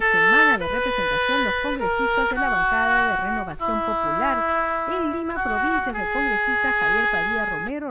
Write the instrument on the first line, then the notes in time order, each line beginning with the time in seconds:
oboe
0.00 A4
0.59 B4
1.79 A#4
2.35 F#4
3.59 E4
5.34 F#4
5.93 G#4